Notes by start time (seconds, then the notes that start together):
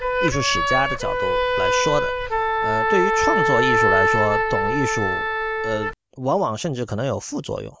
0.00 B4
0.31 C#5
1.00 B4
2.30 A4